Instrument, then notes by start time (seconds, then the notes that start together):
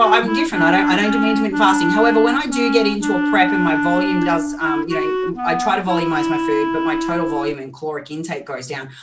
clarinet
0.00 F#4
0.24 E4
0.52 D4
1.00 C#4
1.49 D4
2.47 C#4
2.99 D4
4.60 E4
4.87 F#4
5.33 B3
5.86 E4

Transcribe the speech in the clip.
I'm different. I don't, I don't do intermittent fasting. However, when I do get into a prep and my volume does, um, you know, I try to volumize my food, but my total volume and caloric intake goes down.